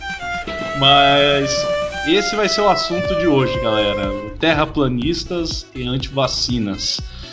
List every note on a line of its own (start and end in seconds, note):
0.00 0.19 G5
0.19 0.43 F5
0.46 1.40 E5
1.40 1.89 D5
1.91 2.14 G5
2.14 2.38 F5
2.42 2.90 E5
2.90 3.38 D5
3.38 4.35 C5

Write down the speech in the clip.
Mas esse vai ser o assunto de hoje, galera. Terraplanistas e antivacinas.